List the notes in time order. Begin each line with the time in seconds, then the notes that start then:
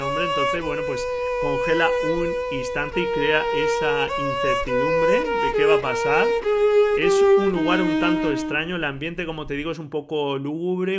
0.00 C#5
0.61 B4
2.92 A#4
4.08 C#5
4.67 B4
5.24 A#4
5.53 G#4
5.84 A#4
6.43 G#4
7.01 G4
7.53 D#4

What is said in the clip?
hombre, entonces bueno, pues congela un instante y crea esa incertidumbre de qué va a pasar. Es un lugar un tanto extraño, el ambiente como te digo es un poco lúgubre,